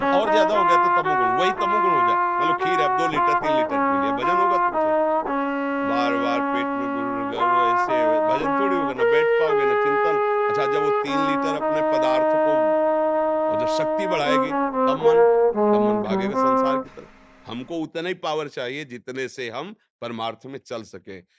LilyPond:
\new Staff \with { instrumentName = "trombone" } { \time 4/4 \tempo 4 = 114 cis'8 dis'8 f'4 fis'4 f'4~ | f'4 fis'4 f'8 dis'8 cis'4 | f'4 dis'4 cis'2~ | cis'2 f'4 dis'4 |
cis'4 ais'4 gis'2~ | gis'4 cis'4 dis'2~ | dis'2. c'8 cis'8 | c'8 ais4 gis4 g8 c'4 | }